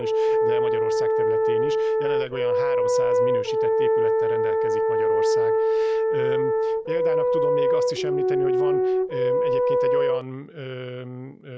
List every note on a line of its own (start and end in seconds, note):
0.00 2.26 A4
2.31 3.44 B4
3.44 6.84 A4
6.85 7.95 B4
7.95 9.08 F#4
9.09 10.21 B4